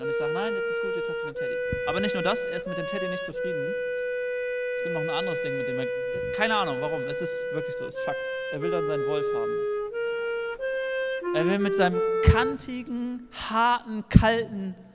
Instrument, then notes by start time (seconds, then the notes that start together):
clarinet
0.00 A#4
1.34 B4
2.64 C#5
3.33 B4
7.93 C5
8.58 G#4
9.90 A#4
10.58 C5
11.21 F4
11.57 G4
11.90 A4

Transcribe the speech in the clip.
Und ich sage, nein, jetzt ist gut, jetzt hast du den Teddy. Aber nicht nur das, er ist mit dem Teddy nicht zufrieden, es gibt noch ein anderes Ding, mit dem er. Keine Ahnung, warum. Es ist wirklich so, es ist Fakt. Er will dann seinen Wolf haben. Er will mit seinem kantigen, harten, kalten